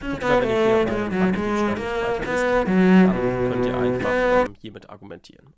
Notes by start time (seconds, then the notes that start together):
0.01 C#4
0.21 B3
0.42 A3
0.88 G#3
1.11 F#3
1.36 G#3
1.76 A#3
2.25 B3
2.66 F#3
3.10 B2
4.03 B3